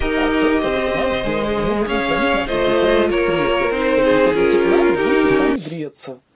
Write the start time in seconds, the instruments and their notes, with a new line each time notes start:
0.00 cello D#4, viola G4, violin A#4 D#5
0.60 cello C4, violin C5
1.23 cello G#3, viola G#4
1.86 cello C#4, violin C#5 F5
2.46 cello A3, viola F4, violin C5 D#5
3.09 cello A#3, violin A#4 C#5
3.70 cello C4, viola D#4, violin C5
4.04 violin G#4
4.34 cello C#4, viola F4, violin A#4
4.65 violin G4
4.81 violin F4
4.94 cello D#4, viola D#4, violin G4
5.27 viola C#4